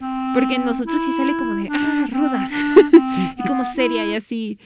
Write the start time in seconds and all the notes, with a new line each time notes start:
0.00 C4
0.83 E4
1.66 D4
2.10 C4
2.49 D4
2.91 C4
3.35 B3
3.74 E4